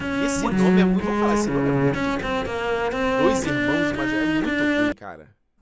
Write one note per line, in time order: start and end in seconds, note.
0.00 0.49 C#4
0.50 0.99 F#3
1.01 1.47 G#3
1.47 1.94 C#3
1.94 2.18 C#4
2.23 2.45 C4
2.45 2.92 A#3
2.92 3.41 C4
3.45 3.94 D4
3.95 4.44 D#4
4.45 4.92 D4